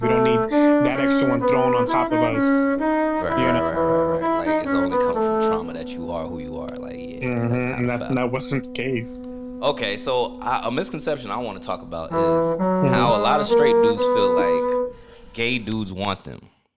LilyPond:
\new Staff \with { instrumentName = "bassoon" } { \time 4/4 \tempo 4 = 129 a4 d'4 cis'4 b4 | e'8 dis'8 cis'4 dis'4 e'4 | e4 e'8 dis'8 cis'8 b8 a4 | b1~ |
b1~ | b1~ | b2 e4 fis4 | gis4 ais4 b2 | }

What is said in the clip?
We don't need that extra one thrown on top of us. Right, you right, know. right, right, right. Like it's only coming from trauma that you are who you are. Like yeah, Mhm, that's and that, that wasn't the case. Okay, so I, a misconception I want to talk about is Mhm. how a lot of straight dudes feel like gay dudes want them